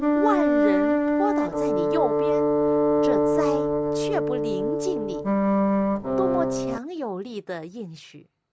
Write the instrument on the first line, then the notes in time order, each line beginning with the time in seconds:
bassoon
0.00 D4
1.51 D3
5.23 G3
6.02 C3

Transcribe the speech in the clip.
万人扑倒在你右边，这灾却不临近你。多么强有力的应许！